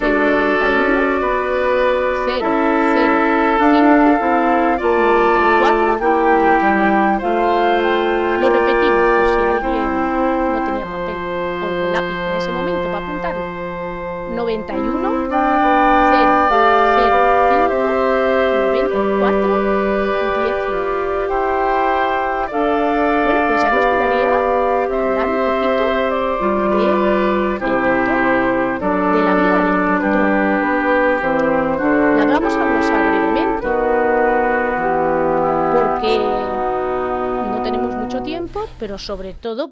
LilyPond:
<<
  \new Staff \with { instrumentName = "flute" } { \time 4/4 \tempo 4 = 50 d''2 e''4 f''4 | a''4 g''4 f''8 g''4.~ | g''4 a''2.~ | a''8. g''4 f''4 e''4 d''16~ |
d''4.~ d''16 g''4 f''4~ f''16~ | f''8. e''4 d''4~ d''16 c''4 | d''4 b'4 c''4 a'4 | b'4 g'4 fis'2 | }
  \new Staff \with { instrumentName = "oboe" } { \time 4/4 a'4 b'4 a'2 | d''4 g'4 c''4 d''4 | c''1~ | c''8. d''2 c''4 b'16~ |
b'4.~ b'16 c''4 d''4~ d''16~ | d''8. c''4. b'8. g'4 | a'4 g'4. fis'8 g'4 | fis'4. e'8 dis'2 | }
  \new Staff \with { instrumentName = "clarinet" } { \time 4/4 fis'2 e'4 d'8 e'8 | f'4 e'4 f'2 | e'4 f'2.~ | f'16 e'8 d'4 g'2~ g'16~ |
g'2~ g'8. a'4 g'16~ | g'2 f'4 e'4 | d'2 c'8 d'8 e'4 | b1 | }
  \new Staff \with { instrumentName = "bassoon" } { \time 4/4 d'8 cis'8 b4 cis'4 d'8 c'8 | ais8 a8 ais8 g8 a4 ais4 | c'4 f2.~ | f16 c'8. b8. a8 b8 c'4 g16~ |
g8. g'8 f'8 e'4 d'4 b16~ | b8. c'4~ c'16 g4 c4 | fis4 g8 b8 e8 d8 cis4 | dis4 e4 b,2 | }
>>